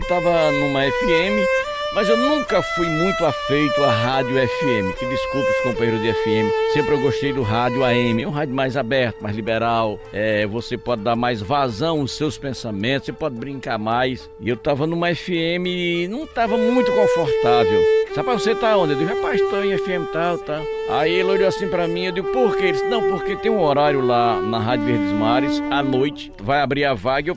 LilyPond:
\new Staff \with { instrumentName = "violin" } { \time 4/4 \tempo 4 = 73 c''4 b'8 c''8 d''4 e''4 | d''4 b'4 c''4 a'4~ | a'4 b'4 a'2~ | a'1~ |
a'1 | b'4 a'4 g'2~ | g'4 a'2 g'4~ | g'4 fis'4 d'2 | }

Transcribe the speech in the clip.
estava numa FM mas eu nunca fui muito afeito à rádio FM. Que desculpe os companheiros de FM. Sempre eu gostei do rádio AM. É um rádio mais aberto, mais liberal. É, você pode dar mais vazão aos seus pensamentos, você pode brincar mais. E eu tava numa FM e não tava muito confortável. Rapaz, você tá onde? Eu digo, rapaz, tô em FM tal, tal. Aí ele olhou assim pra mim, eu digo, por quê? Ele disse, não, porque tem um horário lá na Rádio Verdes Mares, à noite, vai abrir a vaga e eu